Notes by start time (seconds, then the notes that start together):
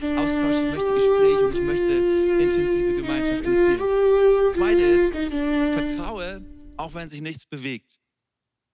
0.00 D4
0.75 G4
1.53 F4
3.03 D#4
3.44 F4
3.78 G4
4.55 F4
5.13 D#4
5.30 D4